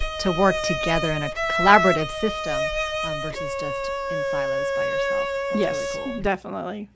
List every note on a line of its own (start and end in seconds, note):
0.00 1.34 D#5
1.35 1.98 E5
1.98 3.32 D#5
3.34 6.21 C#5